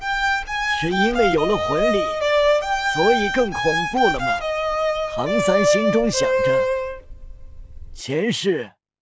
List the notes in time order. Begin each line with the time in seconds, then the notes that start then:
0.00 G5
0.47 G#5
0.91 G5
1.14 F5
1.37 D#5
2.20 D5
2.61 G5
3.51 G#5
3.96 G5
4.19 F5
4.41 D#5
5.25 D5
6.12 C5